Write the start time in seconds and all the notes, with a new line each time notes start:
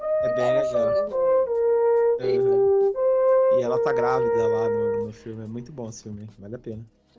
0.00 D#5
0.73 D5
1.11 C5
1.46 A#4
2.22 G4
2.94 C5
3.65 A#4